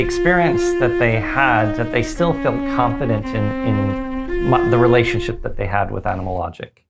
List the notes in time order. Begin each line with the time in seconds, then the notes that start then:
0.00 F4
1.07 D#4
2.16 C#4
3.21 C4
4.28 F4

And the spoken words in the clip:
experience that they had, that they still felt confident in, in my, the relationship that they had with Animal Logic.